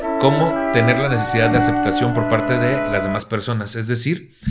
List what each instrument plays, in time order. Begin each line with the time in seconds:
0.00 bassoon C#4, clarinet E4, oboe A4, flute E5
0.53 oboe G4
1.04 clarinet D4, bassoon D4, oboe F#4, flute F#5
2.12 bassoon G#3, oboe B4, flute E5